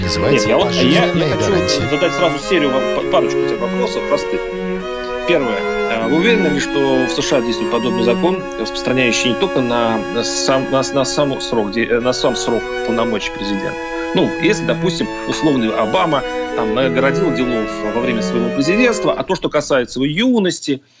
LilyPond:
<<
  \new Staff \with { instrumentName = "violin" } { \time 4/4 \tempo 4 = 100 c''4 cis''4 dis''4 f''4 | dis''4 cis''2. | dis''4 f''4 fis''4 gis''4 | ais''2 gis''2~ |
gis''1 | fis''2 gis''2~ | gis''4 a''4 fis''2 | e''2 dis''2 | }
  \new Staff \with { instrumentName = "violin" } { \time 4/4 gis'2 ais'8 c''8 cis''4 | c''4 gis'4 ais'2 | b'2 ais'4 cis''4~ | cis''1~ |
cis''1~ | cis''4 b'2.~ | b'4 cis''2 b'8 a'8 | gis'4 cis''2 c''4 | }
  \new Staff \with { instrumentName = "viola" } { \time 4/4 dis'4 f'4 fis'4 gis'4~ | gis'8 fis'8 f'4 fis'2~ | fis'4 gis'4 cis'4 e'4 | f'4 fis'4 f'2~ |
f'1 | fis'2 e'2~ | e'2. dis'4 | e'2 a'4 gis'8 fis'8 | }
  \new Staff \with { instrumentName = "cello" } { \time 4/4 gis4 f4 dis4 cis4 | gis4 cis4 fis8 gis8 ais8 fis8 | b4 gis4 fis4 cis'8 b8 | ais8 gis8 fis4 cis'2~ |
cis'1 | ais4 b4 e'2 | e4 a2 b4 | e4 a8 gis8 fis4 gis4 | }
>>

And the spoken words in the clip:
называется Нет, я, вот, я, я хочу гарантии. задать сразу серию, парочку хотя бы вопросов простых. Первое. А, вы уверены ли, что в США действует подобный закон, распространяющий не только на сам, на, на сам, срок, на сам срок полномочий президента, ну, если, допустим, условный Обама там наградил делов во время своего президентства, а то, что касается его юности,